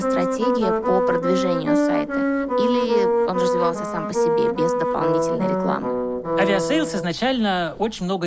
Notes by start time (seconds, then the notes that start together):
0.00 C4
0.39 B3
0.60 A3
0.81 B3
1.20 C4
1.64 D4
2.07 C#4
2.47 B3
2.87 A#3
3.32 B3
3.73 G#3
4.12 A#3
4.55 B3
4.98 E3
5.38 F#3
5.80 B2
6.23 E3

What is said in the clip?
стратегия по продвижению сайта? Или он развивался сам по себе, без дополнительной рекламы? Aviasales изначально очень много